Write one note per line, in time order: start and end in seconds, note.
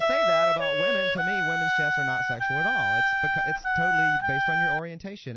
0.00 0.59 E5
0.59 1.16 C#5
1.16 2.36 F#5
2.39 3.59 G5
3.63 4.21 F#5
4.21 4.79 G5